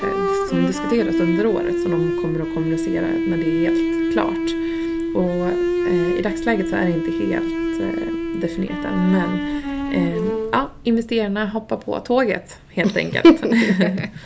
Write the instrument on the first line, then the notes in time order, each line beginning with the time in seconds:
viola
0.00 G4
0.48 C4
0.73 D4
0.98 E4
1.46 F4
2.42 E4
5.27 F4
6.27 E4
8.67 D4
9.62 C#4
10.11 A3